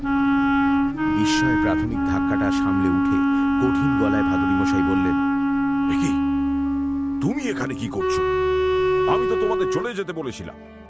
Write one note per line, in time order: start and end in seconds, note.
0.00 0.94 C#4
0.94 1.87 D#4
1.88 7.97 C#4
7.97 9.84 F#4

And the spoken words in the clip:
বিস্ময়ের প্রাথমিক ধাক্কাটা সামলে উঠে কঠিন গলায় ভাদুরী মশাই বললেন কি? তুমি এখানে কি করছ? আমি তো তোমাদের চলে যেতে বলেছিলাম।